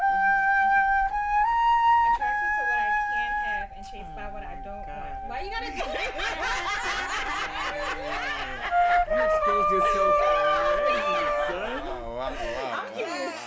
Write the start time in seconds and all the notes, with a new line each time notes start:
0.00 G5
1.10 G#5
1.44 A#5
2.19 G#5
3.63 G5
8.68 F5
9.07 D#5
9.40 D5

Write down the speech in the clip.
Mm-hmm. Okay. Attracted to what I can have and chased by oh what I don't God. want. Why you gotta do that? You exposed yourself already, son. Wow, wow, wow. wow, wow, wow.